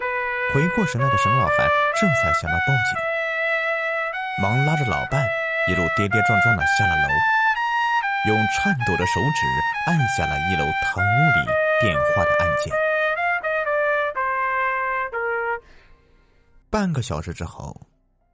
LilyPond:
\new Staff \with { instrumentName = "trumpet" } { \time 4/4 \tempo 4 = 123 b'2 cis''4 d''4 | e''4 fis''4 e''2~ | e''8 fis''2 e''4.~ | e''8 f''4 g''4 a''4 ais''8~ |
ais''8 g''4. gis''8 ais''4. | gis''8 g''2 f''4 dis''8~ | dis''8 d''4. dis''4 f''8 dis''8 | d''4 c''2 ais'4 | }